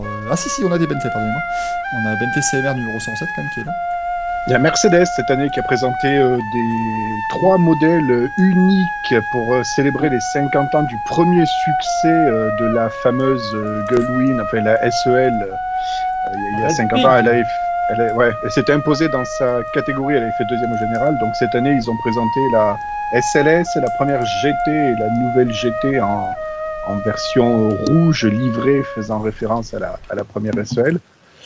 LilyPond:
\new Staff \with { instrumentName = "flute" } { \time 4/4 \tempo 4 = 66 cis''4 f''4 g''4 gis''4 | f''2 fis''4 a''4~ | a''4 gis''2 fis''4 | gis''8 fis''8 f''8 dis''8 cis''4 dis''4 |
f''4 fis''4 gis''8 fis''8 f''4 | dis''2 f''2 | ais''4 gis''4 f''2 | dis''8 f''16 fis''16 dis''2 cis''4 | }